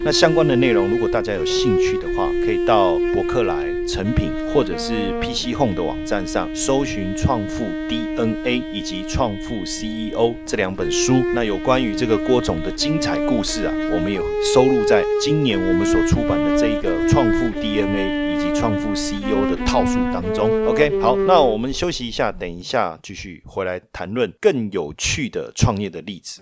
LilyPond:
\new Staff \with { instrumentName = "viola" } { \time 4/4 \tempo 4 = 89 f'2 fis'4 f'4~ | f'2 dis'4 ais4 | dis'1~ | dis'1 |
f'4 dis'2 d'4 | dis'4 gis'2 e'4 | d'4 e'4 d'2~ | d'8 c'8 b4 a4 g4 | }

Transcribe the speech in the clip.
那相关的内容，如果大家有兴趣的话，可以到博客来、成品或者是 PC Home 的网站上搜寻《创富 DNA》以及《创富 CEO》这两本书。那有关于这个郭总的精彩故事啊，我们也收录在今年我们所出版的这一个《创富 DNA》以及《创富 CEO》的套数当中。OK，好，那我们休息一下，等一下继续回来谈论更有趣的创业的例子。